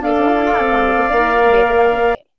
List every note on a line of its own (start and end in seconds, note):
0.00 0.54 D4
0.00 1.09 A4
0.00 2.15 D5
0.00 2.15 F5
0.58 1.11 C4
1.11 2.15 A#3
1.11 2.15 A#4